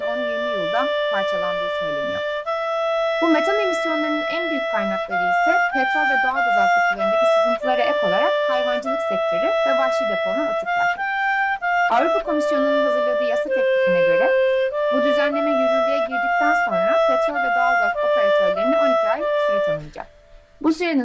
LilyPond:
\new Staff \with { instrumentName = "clarinet" } { \time 4/4 \tempo 4 = 97 d''1 | e''1~ | e''16 f''4 g''4 f''4 e''8.~ | e''16 d''2 e''4.~ e''16~ |
e''4~ e''16 f''8 g''4 f''8 e''8 d''16~ | d''4.~ d''16 c''2 d''16~ | d''8. e''4~ e''16 f''4 e''4 | f''4 d''4 e''4 d''4 | }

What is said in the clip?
10-20 yılda parçalandığı söyleniyor. Bu metan emisyonlarının en büyük kaynakları ise petrol ve doğal gaz altyapılarındaki sızıntılara ek olarak hayvancılık sektörü ve vahşi depolanan atıklar. Avrupa Komisyonu'nun hazırladığı yasa teklifine göre bu düzenleme yürürlüğe girdikten sonra petrol ve doğal gaz operatörlerine 12 ay süre tanınacak. Bu sürenin